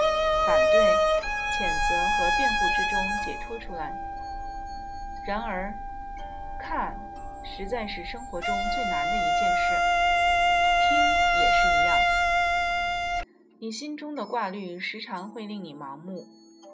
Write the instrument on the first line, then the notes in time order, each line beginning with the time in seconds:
violin
0.00 D#5
1.22 G#5
3.61 G5
8.42 F5